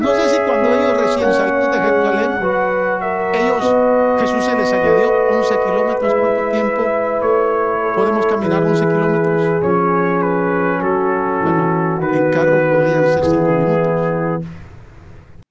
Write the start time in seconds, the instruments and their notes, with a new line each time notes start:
0.00 tuba C#4, trombone G#4, horn C#5, trumpet E5
0.60 tuba B3
1.20 tuba A#3, trombone C#4, trumpet F#5
1.81 tuba G#3
2.39 tuba F#3, trombone F#4, horn B4
3.00 horn A#4, trumpet E5
3.60 tuba B3, horn B4, trumpet D#5
4.82 tuba A3
6.01 tuba G#3, trombone E4, trumpet E5
7.21 tuba A3, trumpet C#5
7.82 horn A4
8.41 tuba E3, horn G#4, trumpet B4
9.61 tuba F3, trombone C#4, trumpet C#5
10.22 trumpet B4
10.79 tuba F#3, horn F#4, trumpet A4
11.40 tuba E3
11.98 tuba D#3, trombone B3, trumpet B4
13.21 tuba E3, horn E4, trumpet G#4